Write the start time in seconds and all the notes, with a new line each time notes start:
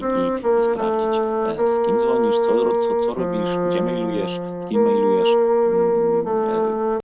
0.00 C4
0.43 A#3
0.76 A3
1.57 A#3
3.16 F3
4.72 A#3
6.23 A3